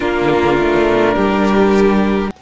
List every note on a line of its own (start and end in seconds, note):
0.00 0.58 A#3
0.00 2.30 D4
0.00 1.15 F4
0.00 2.31 A#4
0.58 1.15 A3
1.15 2.31 G3
1.15 2.30 G4